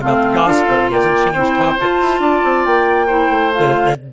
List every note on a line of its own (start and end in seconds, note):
0.00 0.44 A3
0.00 0.45 C4
0.00 0.44 F4
0.00 0.90 F5
0.44 0.66 D4
0.44 1.32 F4
0.44 0.90 A4
0.68 0.89 C4
0.90 1.33 A#3
0.90 1.33 D5
0.90 1.79 G5
1.33 1.77 C4
1.33 1.78 E4
1.33 2.20 C5
1.78 3.08 F4
1.78 2.00 F4
1.78 2.65 A5
2.00 2.19 E4
2.19 2.41 D4
2.19 3.06 D5
2.44 2.66 C4
2.65 3.30 A#3
2.65 3.52 G5
3.06 3.52 E4
3.06 3.94 C5
3.30 3.95 A3
3.53 3.95 F4
3.53 3.95 F5